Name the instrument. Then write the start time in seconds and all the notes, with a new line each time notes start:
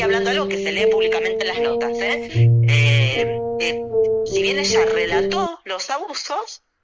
tuba
0.00 G3
0.77 A3
1.54 A#3
2.34 A#2
3.15 A#3
3.90 A3
4.30 G3
4.69 A3
5.10 G3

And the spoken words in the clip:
hablando de algo que se lee públicamente en las notas, ¿eh? Eh, ¿eh? si bien ella relató los abusos,